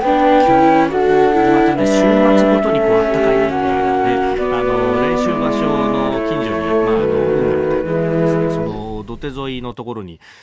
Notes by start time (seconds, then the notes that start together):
0.00 B3 D4 B4 G5
0.46 C#4 E4
0.89 D4 F#4 A4 F#5
1.33 E4
1.74 G3 D4 B4 E5
2.62 A3 C#4 A4
3.07 G4
3.48 A#3 F#4 F#5
4.37 B3 D5
5.24 G#3 E4
6.11 A3 C#5
6.97 D#3 F#4 B4
7.84 E3 G#3 E4